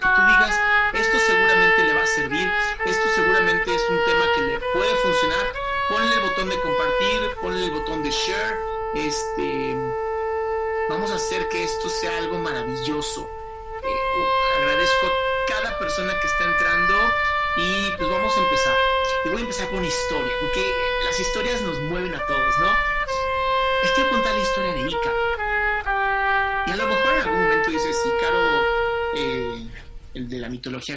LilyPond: \new Staff \with { instrumentName = "oboe" } { \time 4/4 \tempo 4 = 65 fis'8 gis'8 a'4. gis'8 a'4 | ais'4 b'4 cis''4 b'4 | a'1~ | a'2. c''4~ |
c''4 d''2~ d''8 c''8~ | c''4 b'2. | d''4 c''2 ais'8 gis'8 | g'4 c''8 a'8 ais'2 | }